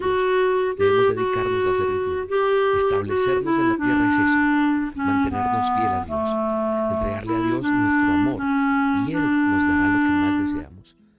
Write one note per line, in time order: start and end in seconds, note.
0.00 0.76 F#4
0.76 1.14 G4
1.14 2.28 F#4
2.28 3.04 G4
3.06 3.42 F#4
3.42 3.77 E4
3.77 4.91 D4
4.94 5.29 C#4
5.29 6.05 B3
6.07 7.21 A3
7.24 7.59 E4
7.59 8.35 D4
8.35 9.10 C#4
9.10 10.62 D4